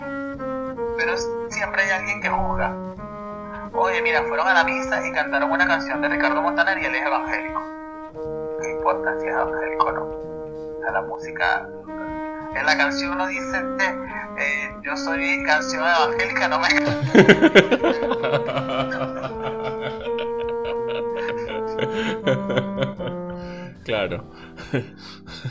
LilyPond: \new Staff \with { instrumentName = "bassoon" } { \time 4/4 \tempo 4 = 81 cis'8 c'8 ais4 gis4 fis4 | gis4 ais4 c'4 cis'4 | d'4 dis'2 dis4~ | dis1 |
dis'4 cis'4 c'4 gis4 | cis'4 c'8 ais8 c'8 d'8 dis'4 | ais4 c'4 a4 ais4~ | ais4 a4 g4 f4 | }